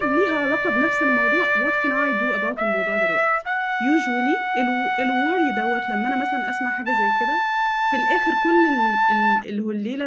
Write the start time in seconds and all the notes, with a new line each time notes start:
0.00 D5
2.56 E5
3.45 F#5
6.85 A5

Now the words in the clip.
ليها علاقة بنفس الموضوع. What can I do about الموضوع دلوقتي؟ Usually الوري دوت لما أنا مثلا أسمع حاجة زي كده في الآخر كل الهليلة